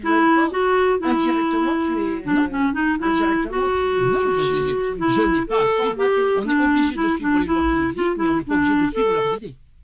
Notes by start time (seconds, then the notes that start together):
0.03 E4
0.50 F#4
0.99 E4
2.24 D4
2.50 C#4
2.73 D#4
2.98 E4
3.49 F#4
4.97 E4
5.47 A4
5.96 G4
6.43 D4
6.93 E4
7.20 D4
7.44 E4
7.95 F4
8.16 E4
8.46 D4
8.92 A4